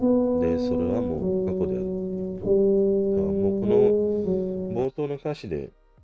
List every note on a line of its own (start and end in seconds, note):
0.00 1.20 B3
1.20 2.40 F#3
2.44 3.64 G3
3.64 4.24 G#3
4.24 4.84 F#3